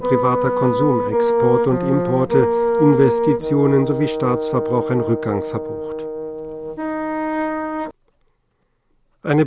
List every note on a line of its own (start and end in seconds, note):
0.00 1.10 B3
1.10 1.67 A#3
1.69 2.25 F3
2.28 3.39 A#3
3.39 6.76 D#3
6.76 7.89 D#4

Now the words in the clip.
privater Konsum, Exporte und Importe, Investitionen sowie Staatsverbrauch ein Rückgang verbucht. Eine